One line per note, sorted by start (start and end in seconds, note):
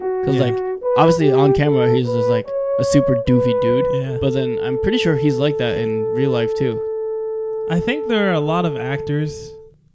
0.00 0.80 F#4
0.81 1.19 B4
1.19 1.60 G4
1.62 2.03 A4
2.03 2.44 B4
2.44 3.25 C#5
3.25 4.05 B4
4.05 9.73 A4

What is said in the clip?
because Yeah. like obviously on camera he's just like a super doofy dude, Yeah. but then I'm pretty sure he's like that in real life too. I think there are a lot of actors,